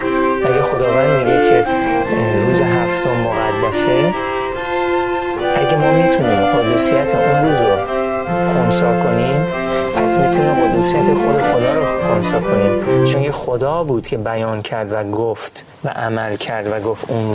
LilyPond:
<<
  \new Staff \with { instrumentName = "flute" } { \time 4/4 \tempo 4 = 145 c''4 d''4 e''4 f''4 | g''4 a''2. | ais''8 a''16 c'''16 ais''2 a''4~ | a''4 g''2 f''4 |
e''4 f''4 g''8. f''16 e''4 | f''2. e''4 | f''4 g''4 a''4 f''4 | dis''4 d''8 dis''16 f''16 d''4 c''4 | }
  \new Staff \with { instrumentName = "violin" } { \time 4/4 g'2 c''4 a'4 | c''1~ | c''4 d''4 c''2~ | c''4 d''4 c''4 d''4~ |
d''8 c''4. d''4 c''4~ | c''1~ | c''2.~ c''8 d''8~ | d''8 c''4 b'16 a'16 b'4 g'4 | }
  \new Staff \with { instrumentName = "viola" } { \time 4/4 e'4 g'2 f'4 | e'4 f'2. | g'4 f'4 g'4 f'4~ | f'2 e'4 d'4 |
e'4 a'4 g'2 | a'2. g'4 | f'4. e'8 f'4. d'8 | dis'8 g'8 gis'8 d'8 g'8 f'8 e'4 | }
  \new Staff \with { instrumentName = "double bass" } { \time 4/4 c'4 b4 c'4 d'4 | c'8 ais8 a8 g8 f4 f'4 | e'4 d'4 e'4 f'4~ | f'4 b4 c'4 b4 |
c'2 b4 c'4 | f2. c'4 | a8 f8 c'4 f8 g8 a8 b8 | c'4 f4 g4 c4 | }
>>